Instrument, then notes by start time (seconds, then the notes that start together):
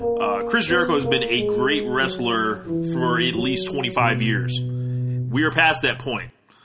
tuba
0.00 A#3
0.68 B3
1.03 A#3
1.36 G#3
1.99 F#3
2.66 E3
3.34 F#3
3.98 B2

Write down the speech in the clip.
Uh, Chris Jericho has been a great wrestler for at least 25 years. We are past that point.